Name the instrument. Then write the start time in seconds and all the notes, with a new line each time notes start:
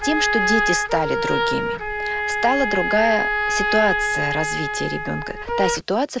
oboe
0.00 G#4
0.89 A#4
1.79 G#4
5.47 A#4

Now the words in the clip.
тем, что дети стали другими, стала другая ситуация развития ребенка, та ситуация,